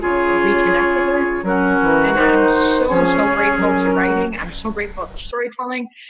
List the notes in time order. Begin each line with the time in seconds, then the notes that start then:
0.00 C#3 F4 G#4 C#5
1.42 F#3 C#4 F#4 A#4
1.81 E3
2.15 D#3 D#4 C5
2.87 F3 C#4 G#4 C#5
3.24 C#3
3.57 F#3 A#4
3.94 F#4